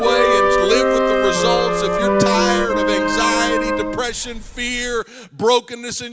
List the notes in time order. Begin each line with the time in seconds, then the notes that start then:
0.00 B3 G4 D5
0.67 C4 C5 D#5
1.33 F3 G#4 D5
1.98 G3 G4 B4
2.33 F4
2.67 G#3 D#4 C5